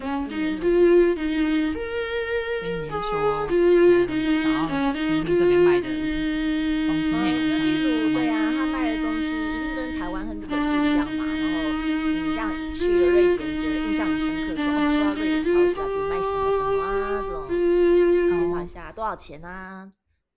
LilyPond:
\new Staff \with { instrumentName = "viola" } { \time 4/4 \tempo 4 = 103 cis'8 dis'8 f'4 dis'4 ais'4~ | ais'4 gis'4 f'4 dis'4 | cis'8 dis'8 f'4 dis'2~ | dis'1~ |
dis'2 d'4 dis'4~ | dis'2 f'4 dis'4~ | dis'4 d'4 dis'8 f'8 g'4~ | g'2 f'2 | }